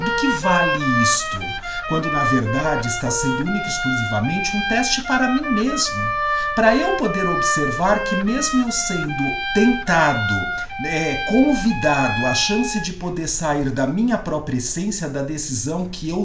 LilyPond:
\new Staff \with { instrumentName = "oboe" } { \time 4/4 \tempo 4 = 149 ais'4 c''4 d''4 dis''8 g''8 | f''8 dis''8 d''4 c''8 ais'8 f''8 ais'8~ | ais'8 f''2 g''4.~ | g''8 f''8 dis''8 d''8 dis''8 d''4.~ |
d''8 c''4 d''2 c''8~ | c''8 dis''4 f''4 g''4.~ | g''8 f''2 g''4.~ | g''4 gis''2. | }